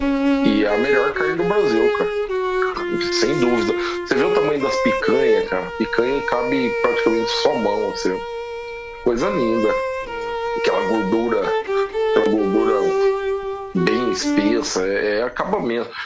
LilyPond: \new Staff \with { instrumentName = "violin" } { \time 4/4 \tempo 4 = 131 cis'4. gis'4 fis'8 gis'4~ | gis'4 fis'4 f'2~ | f'4 gis'4 c''4 a'4 | ais'1~ |
ais'1 | c''2 ais'2~ | ais'4 a'8 g'8 a'4 g'4~ | g'2 fis'4 d'4 | }